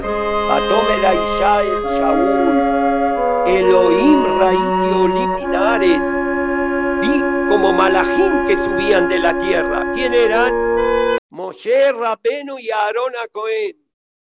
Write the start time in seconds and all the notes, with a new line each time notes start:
0.00 G#3 G#4 C5 D#5
1.81 C#4 C#5 F5
3.14 B3
3.59 A#3 F#4 A#5
4.03 G#3
4.48 F#3
5.39 C#4 F4 G#5
10.31 A#3
10.76 B4